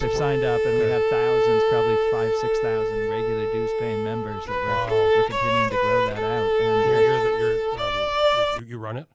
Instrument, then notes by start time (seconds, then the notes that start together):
violin
0.00 A4
4.46 B4
4.89 A4
5.31 C#5
5.71 B4
6.16 A4
7.77 D5